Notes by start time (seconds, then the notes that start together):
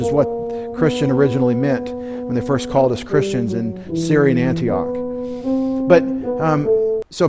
0.00 A#3
0.77 B3
3.10 G3
3.47 F#3
3.89 E3
4.67 B3
5.43 C4
6.23 B3
6.63 A3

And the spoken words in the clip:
is what Christian originally meant when they first called us Christians in Syrian Antioch. But um, so